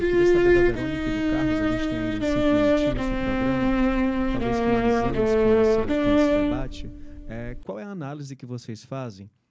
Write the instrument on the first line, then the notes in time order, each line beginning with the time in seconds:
viola
0.00 F4
0.75 D#4
2.20 D4
2.96 C4
4.40 A#3
5.14 A3
5.88 D4